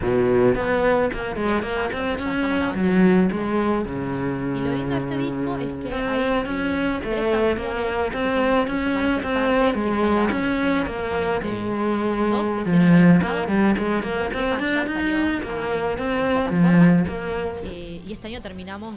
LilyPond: \new Staff \with { instrumentName = "cello" } { \time 4/4 \tempo 4 = 109 b,4 b4 ais8 gis8 ais8 c'8 | cis'4 fis4 gis4 cis4~ | cis2~ cis8. c'4 cis'16~ | cis'8. a4 ais4 c'4 cis'16~ |
cis'8. c'4 gis4 cis'4 ais16~ | ais8. gis2~ gis16 f4 | ais8 g8 gis8 ais8 c'8 d'8 dis'4 | ais4 c'4 f4 ais4 | }